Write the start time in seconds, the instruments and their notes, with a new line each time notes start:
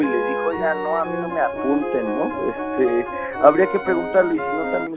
0.00 tuba G#3, trombone F4, horn B4, trumpet G#5
0.50 tuba F#3, trombone F#4, horn A#4, trumpet A#5
1.02 tuba F3, horn C5, trumpet G#5
1.28 tuba C#4, trombone F4, horn C#5
1.55 tuba D#4, trombone F#4
1.80 tuba F4, trombone G#4, horn C5
2.05 tuba D#4, trombone F#4
2.29 tuba C#4, trombone F4, horn C#5
2.55 tuba D#4, trombone F#4
2.83 tuba F4, trombone G#4
3.05 tuba C#4, trombone F4, horn C5
3.32 tuba D#4, trombone F#4, horn A#4, trumpet F#5
3.58 tuba C#4, trombone F4
3.85 tuba C4, trombone D#4, horn G#4
4.10 tuba G#3
4.35 tuba C#4, trombone F4, trumpet F5
4.61 tuba C4, trombone D#4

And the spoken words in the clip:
y le dijo, oiga, no, a mí no me apunten, ¿no? Este, habría que preguntarle, y si no, también